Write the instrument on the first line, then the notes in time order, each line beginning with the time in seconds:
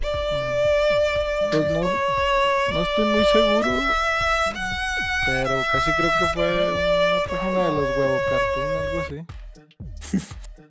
violin
0.02 D5
1.82 C#5
2.71 D5
3.62 E5
4.55 F#5
5.44 E5
6.36 D5
7.27 C#5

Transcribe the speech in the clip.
Mm. Pues no, no estoy muy seguro, pero casi creo que fue una página de los huevo cartoon, algo así.